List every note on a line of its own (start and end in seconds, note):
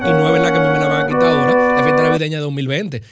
0.00 1.10 A#3
0.00 1.09 C#4
0.00 1.10 C#5
0.00 1.10 F#5
1.10 2.17 B3
1.10 2.17 F#4
1.10 2.17 B4
1.10 2.17 D5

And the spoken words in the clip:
Y no es verdad que a mí me la van a quitar ahora, la fiesta navideña de 2020.